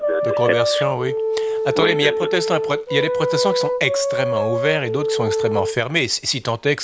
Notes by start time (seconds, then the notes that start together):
0.00 D5
0.97 A4
2.86 B4
3.83 C#5
4.81 A4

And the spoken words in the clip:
de, conversion, oui. Attendez, mais il y, a protestants, il y a des protestants qui sont extrêmement ouverts et d'autres qui sont extrêmement fermés. Si tant est que